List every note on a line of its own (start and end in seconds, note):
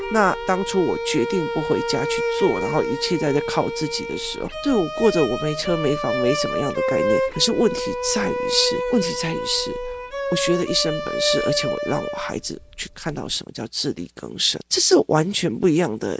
0.00 4.49 A#4
4.51 5.63 D#5
5.64 6.74 D5
6.74 7.30 C5
7.33 10.11 B4
10.11 10.65 C#5
10.65 12.34 D5